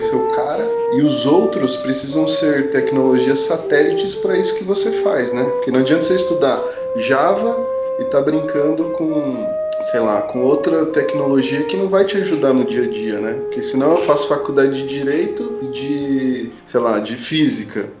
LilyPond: \new Staff \with { instrumentName = "horn" } { \time 4/4 \tempo 4 = 116 a'4 ais'4 d''2 | cis''4 a'2 g'4 | a'4 g'4 b'4 c''4~ | c''8 b'8 c''2. |
cis''4 c''8 d''8 dis''2 | cis''4 c''4 ais'4 gis'4~ | gis'1~ | gis'1 | }